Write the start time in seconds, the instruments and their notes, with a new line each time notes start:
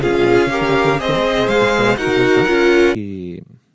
0.00 cello C#4, viola F4, violin G#4 F5
0.50 viola G4, violin A#4
0.98 cello C4, viola G#4, violin C5 D#5
1.47 cello G#3, violin F5
1.96 cello D#4, viola F#4, violin A#4 F#5
2.46 cello C#4, viola F4